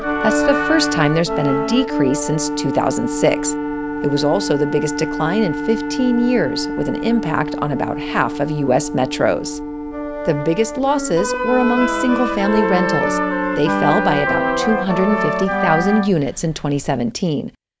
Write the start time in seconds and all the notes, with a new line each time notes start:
0.00 D3 D4 F#4 D5
1.24 A3 C#4 A4 E5
1.85 D4 F#5
2.48 D3
9.89 D4
10.83 C#4
11.14 B3 B4
11.45 A3
11.74 G#3 E4 E5
12.07 D5
12.37 A3 A4 C5
12.69 G3
12.97 F#3 D4 D5
13.30 C5
13.63 G3 G4 B4
13.96 F#3
14.23 E3 C4 C5
14.57 B3
14.84 F#3 A3 A4 D5
15.46 G3 B3 G4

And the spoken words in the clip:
That's the first time there's been a decrease since 2006. It was also the biggest decline in 15 years, with an impact on about half of U.S. metros. The biggest losses were among single family rentals. They fell by about 250,000 units in 2017.